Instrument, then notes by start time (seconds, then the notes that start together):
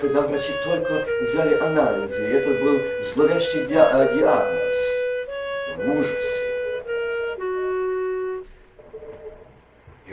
clarinet
0.00 G#4
0.30 C#5
0.81 C5
1.06 A#4
2.09 B4
3.16 A#4
3.42 B4
3.69 C#5
3.97 A#4
4.23 B4
5.27 C#5
5.77 B4
6.84 A#4
7.37 F#4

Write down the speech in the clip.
когда врачи только взяли анализы, и это был зловещий диагноз, в ужасе. И